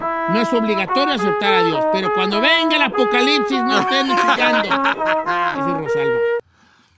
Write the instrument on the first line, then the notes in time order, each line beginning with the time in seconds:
trombone
0.00 E4
0.88 F#4
1.18 G#4
1.44 A4
1.72 D#4
2.03 G#4
2.31 E4
2.93 G#4
3.51 F#4
4.08 F4
4.37 D#4
4.67 C#4
4.97 D#4
5.25 F4
5.53 C#4
5.85 A#4